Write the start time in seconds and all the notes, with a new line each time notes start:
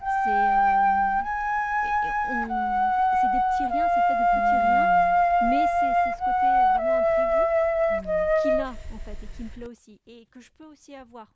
0.00 G5
1.22 G#5
2.47 F#5
3.69 F5
6.17 F#5
6.77 E5
8.04 D#5